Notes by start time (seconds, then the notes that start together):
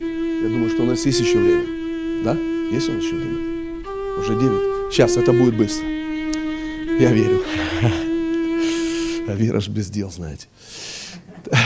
0.01 E4
1.10 F4
1.63 E4
3.84 G4
4.95 F4
5.51 D#4
6.87 E4
7.14 F#4
7.44 D#4
7.69 E4